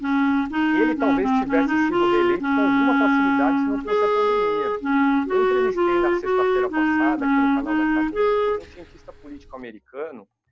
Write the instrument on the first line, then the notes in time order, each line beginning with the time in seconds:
clarinet
0.00 C#4
0.50 D#4
0.96 C#4
1.20 C4
1.45 C#4
1.66 D#4
1.90 F4
2.40 C#4
3.84 G#4
4.80 C#4
5.26 F#4
5.73 F4
6.21 F#4
6.68 D#4
7.16 C#4
7.62 D#4
8.12 G#4